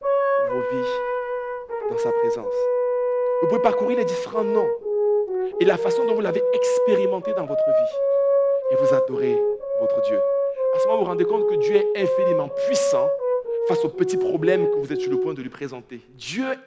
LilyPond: \new Staff \with { instrumentName = "horn" } { \time 4/4 \tempo 4 = 125 cis''4 b'2~ b'8 ais'16 gis'16 | ais'4 b'2.~ | b'4 ais'4 gis'4 fis'8 gis'8 | ais'4 b'2 cis''8 dis''8~ |
dis''8 cis''4. c''4 gis'4 | cis''2 c''4 gis'4~ | gis'4 c''4 cis''4. b'8 | ais'4 fis'4 gis'4 fis'4 | }